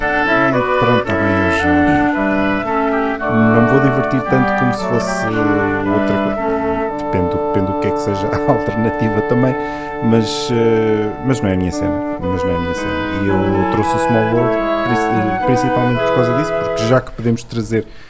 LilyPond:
<<
  \new Staff \with { instrumentName = "flute" } { \time 4/4 \tempo 4 = 113 fis''8 e''8 d''4 e''4 fis''4 | e''2 d''2~ | d''2. e''4~ | e''4 fis''2.~ |
fis''1~ | fis''1~ | fis''4 gis''2 e''4 | fis''2 e''2 | }
  \new Staff \with { instrumentName = "oboe" } { \time 4/4 a'4 b'4 a'2 | b'4 a'8 g'8 fis'2 | g'4 a'8 g'8 fis'4 b'4 | a'1~ |
a'1~ | a'2. b'4~ | b'4. a'8 b'4 cis''4~ | cis''4 b'2. | }
  \new Staff \with { instrumentName = "clarinet" } { \time 4/4 d'8 e'8 fis'4 e'4 d'4~ | d'4 cis'4 a2 | b4 a4 d'2 | cis'4 d'2.~ |
d'1~ | d'1 | dis'4 e'2.~ | e'4 dis'4 gis'2 | }
  \new Staff \with { instrumentName = "bassoon" } { \time 4/4 d'8 cis'8 b4 cis'4 d'4 | g4 a4 d2 | g4 fis4 d4 g4 | a4 d2.~ |
d1~ | d2 d'4 b4 | gis4 fis4 e4 a8 gis8 | a8 fis8 b4 e2 | }
>>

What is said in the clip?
é, pronto, está bem, eu jogo, está bem. Não me vou divertir tanto como se fosse outra coisa. Depende do, depende do que é que seja a alternativa também, mas, uh, mas não é a minha cena. Mas não é a minha cena. E eu trouxe o Small World eh, principalmente por causa disso, porque já que podemos trazer